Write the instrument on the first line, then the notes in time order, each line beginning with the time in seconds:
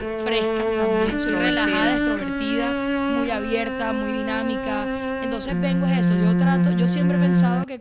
cello
0.00 A3
1.09 D4
2.19 C#4
3.27 C4
5.49 F3